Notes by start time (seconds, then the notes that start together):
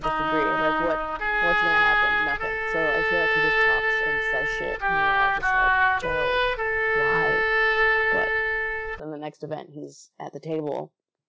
0.02 D#4
1.19 G#4
2.39 A4
4.80 G4
5.41 F#4
6.02 B4
6.57 A4